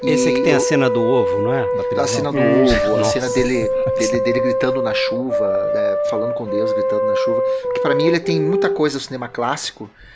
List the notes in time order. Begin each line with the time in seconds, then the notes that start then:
0.00 B4
2.33 D5
3.22 B4
3.52 C5
5.28 D5
6.45 C5
7.62 B4
8.22 G4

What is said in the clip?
Esse aqui tem eu, a cena do ovo, não é? Da a cena do ovo, a cena dele, dele, dele gritando na chuva, né, falando com Deus, gritando na chuva. Porque para mim ele tem muita coisa do cinema clássico